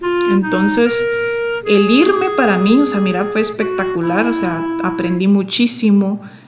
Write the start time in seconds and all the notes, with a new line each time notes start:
0.01 F4
0.40 D#4
0.82 A#4
1.63 G#4
3.58 F#4
3.99 E4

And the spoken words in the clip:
Entonces, el irme para mí, o sea, mira, fue espectacular, o sea, aprendí muchísimo.